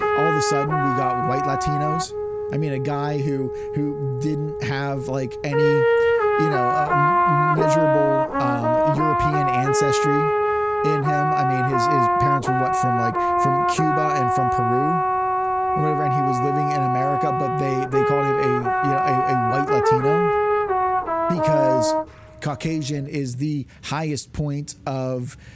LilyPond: \new Staff \with { instrumentName = "trombone" } { \time 4/4 \tempo 4 = 87 gis'4 fis'2 gis'4~ | gis'1 | ais'4 gis'8 fis'8 f'4 dis'4 | cis'8 dis'8 f'8 fis'8 gis'2 |
fis'4 f'4 fis'4 f'4 | fis'1~ | fis'2 gis'4 fis'4~ | fis'8 gis'16 a'16 gis'4 fis'8 e'8 dis'4 | }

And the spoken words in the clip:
All of a sudden, we got white Latinos. I mean, a guy who who didn't have like any, you know, um, measurable um, European ancestry in him. I mean, his his parents were what from like from Cuba and from Peru or whatever, and he was living in America, but they they called him a you know a, a white Latino because Caucasian is the highest point of